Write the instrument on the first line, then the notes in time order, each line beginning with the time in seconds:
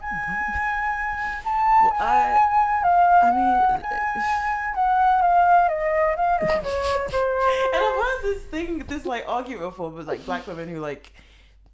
flute
0.00 G#5
1.44 A5
1.90 G#5
2.83 F5
3.30 F#5
3.82 G#5
4.74 F#5
5.21 F5
5.68 D#5
6.16 F5
6.38 D#5
6.62 C#5
7.11 C5